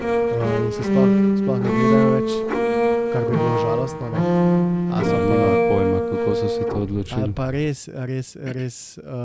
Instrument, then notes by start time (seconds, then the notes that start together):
double bass
0.00 A#3
0.42 G#3
0.83 G3
1.67 A3
2.53 A#3
3.34 D#3
4.16 F3
5.02 A#3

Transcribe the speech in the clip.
uh, in se sploh, sploh ne gledajo več, kar bi bilo žalostno. No. A so Ja, pa, nimam pojma, kako so se to odločili. pa res, res, res uh,